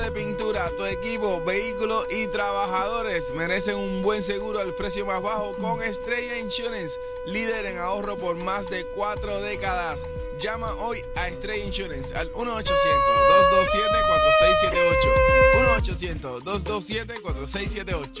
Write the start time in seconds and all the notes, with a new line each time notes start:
0.01 B4
12.66 C#5
13.67 D#5
14.73 C5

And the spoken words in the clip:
de pintura, tu equipo, vehículos y trabajadores merecen un buen seguro al precio más bajo con Estrella Insurance, líder en ahorro por más de cuatro décadas. Llama hoy a Estrella Insurance al 1-800-227-4678. 1-800-227-4678.